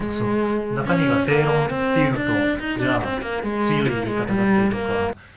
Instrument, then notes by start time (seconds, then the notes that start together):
cello
0.00 G#3
0.86 C#4
1.27 A#3
1.70 C4
2.16 D4
2.59 D#4
2.79 D4
3.03 C4
3.21 A#3
3.42 G#3
3.87 A#3
4.06 G#3
4.28 G3
4.71 A#3